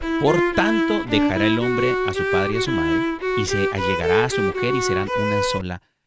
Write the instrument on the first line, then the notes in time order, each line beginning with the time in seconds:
violin
0.02 E4
0.26 F4
0.53 E4
1.08 D4
1.34 E4
1.60 F#4
2.14 G4
2.53 F#4
2.66 E4
3.20 F#4
3.48 G4
3.76 B4
4.02 A4
4.30 G4
4.54 F#4
5.06 B4